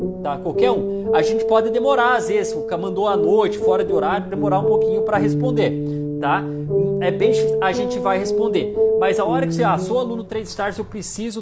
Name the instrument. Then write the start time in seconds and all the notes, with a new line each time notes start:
tuba
0.00 F#3
0.53 G3
1.04 A3
3.07 G#3
3.60 A3
3.86 G3
4.10 F#3
4.34 D3
4.61 A3
5.13 D3
6.68 G3
7.19 A3
7.72 B3
8.22 G#3
8.74 A3
9.25 E3
9.75 F#3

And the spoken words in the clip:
Tá? Qualquer um. A gente pode demorar, às vezes, o cara mandou à noite, fora de horário, demorar um pouquinho para responder. Tá? É bem difícil, a gente vai responder. Mas a hora que você, ah, sou aluno Trade Stars, eu preciso